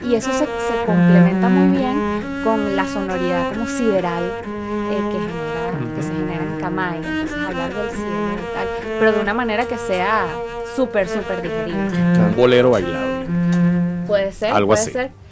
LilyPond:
\new Staff \with { instrumentName = "cello" } { \time 4/4 \tempo 4 = 136 cis'8 c'8 ais4 f4 fis4 | gis4 cis'2 c'4 | cis'4 ais4 gis2 | ais4 dis2. |
dis'8 d'8 c'8 ais8 gis4 ais4 | a4 ais2.~ | ais4 a8 ais8 a8 g8 f4 | ais4 c'4 f2 | }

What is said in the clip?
Y eso se, se complementa muy bien con la sonoridad como sideral eh, que, genera, que se genera en Kamai. Entonces hablar del cielo, de tal, pero de una manera que sea súper, súper digerible. Un bolero bailable. Puede ser, Algo puede ser.